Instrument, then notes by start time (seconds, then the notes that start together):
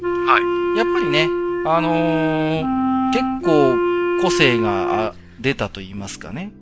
clarinet
0.00 F4
1.72 D#4
2.56 C4
3.41 F4